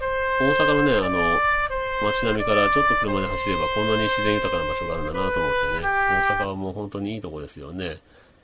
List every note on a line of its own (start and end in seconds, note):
0.00 1.02 C5
1.02 1.70 D5
1.70 2.38 C5
2.39 3.07 D5
3.07 5.11 C5
5.13 5.81 B4
5.82 6.46 G4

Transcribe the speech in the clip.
大阪のね、あの、街並みからちょっと車で走ればこんなに自然豊かな場所があるんだなと思ってね、大阪はもう本当にいいとこですよね。